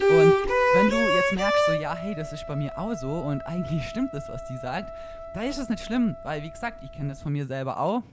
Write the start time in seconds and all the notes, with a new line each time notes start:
0.00 G4
0.48 B4
0.89 C#5
1.38 D5
1.83 E5